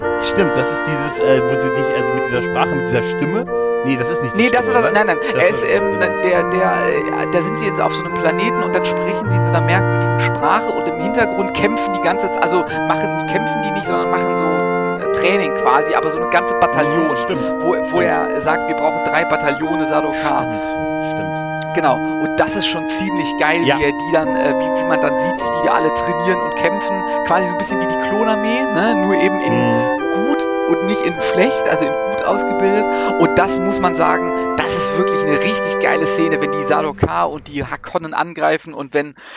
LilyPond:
<<
  \new Staff \with { instrumentName = "trumpet" } { \time 4/4 \tempo 4 = 52 ais'4 c''2 d''4~ | d''4 dis''8 d''8 c''2 | ais'4 f''2 g''4 | f''4 dis''4 d''4 dis''4 |
f''4 g''2~ g''8 gis''8 | ais''4 a''4 ais''2 | a''2 g''2 | f''4 e''4 d''2 | }
  \new Staff \with { instrumentName = "horn" } { \time 4/4 f'4. g'8 a'4 ais'4~ | ais'2. a'4 | f'4 ais'2. | a'4 ais'2~ ais'8 a'8 |
ais'1~ | ais'4 c''4 d''2 | dis''4 d''8 c''8 b'4 c''4 | g'4. a'8 b'2 | }
  \new Staff \with { instrumentName = "trombone" } { \time 4/4 d'4 c'4 f'2~ | f'4 dis'8 f'8 g'4 f'8 dis'8 | d'4. dis'8 f'8 d'8 dis'8 d'8 | c'4 g'4 f'4 dis'4 |
d'4 dis'2. | f'4 dis'4 f'4 d'4 | g'4 fis'4 g'4 e'4 | d'4 e'8 f'8 g'2 | }
  \new Staff \with { instrumentName = "tuba" } { \time 4/4 ais4 a4 f4 ais4 | a4 g8 f8 dis4 f4 | ais,4 ais8 c'8 d'8 ais8 dis4 | f4 g8 a8 ais4 c'4 |
ais4 dis'4 dis4 dis'4 | d'4 c'4 ais2 | c'4 d'4 e'4 a4 | b4 c'4 g2 | }
>>